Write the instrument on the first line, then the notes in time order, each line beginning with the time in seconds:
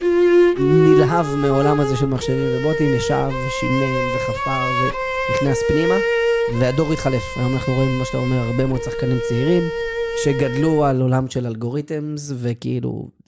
viola
0.01 F4
0.56 F#4
1.08 G#4
2.21 A#4
3.30 C5
4.36 C#5
4.92 C5
5.46 A#4
6.53 C5
8.74 A#4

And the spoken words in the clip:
נלהב מעולם הזה של מחשבים ובוטים, ישב ושינן וחפר ונכנס פנימה, והדור התחלף. היום אנחנו רואים, מה שאתה אומר, הרבה מאוד שחקנים צעירים, שגדלו על עולם של algorithms, וכאילו,